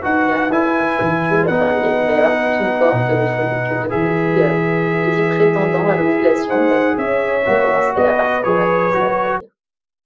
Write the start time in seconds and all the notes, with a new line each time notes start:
0.00 D#4 F#4 B4 F#5
0.50 E4 G#5
1.01 E3
1.46 B3 D#4 F#5
2.92 B2
3.89 E3 G#4 E5
5.99 E4
6.47 D#4 C5 F#5
6.97 C#4 C#5 E5
7.45 A#3 F#4
7.96 B3 B4 D#5
8.43 F3 G#4 C#5
8.92 F#3 F#4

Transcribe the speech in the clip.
il y a un follicule, enfin, il, va y avoir toute une cohorte de follicules, de petits, de petits prétendants à l'ovulation, on va dire, qui vont commencer à partir dans la course et à grandir.